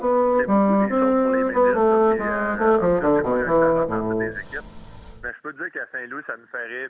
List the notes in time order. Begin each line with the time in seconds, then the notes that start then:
0.00 B3
0.47 G3
0.88 C4
1.53 B3
1.73 A3
2.18 G#3
2.58 A3
2.80 F3
3.01 D3
3.23 B2
3.46 E3
3.87 A2